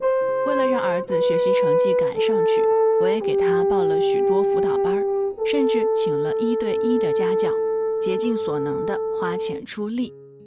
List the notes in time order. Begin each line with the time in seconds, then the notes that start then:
0.00 C5
1.08 B4
2.14 A4
3.20 G4
5.37 A4